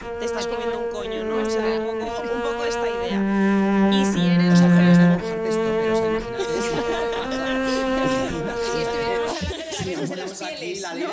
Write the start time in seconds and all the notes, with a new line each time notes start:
0.00 A#3
1.03 A3
2.06 A#3
3.09 G3
4.15 F3
5.20 A3
6.21 A#3
7.24 C4
8.29 A#3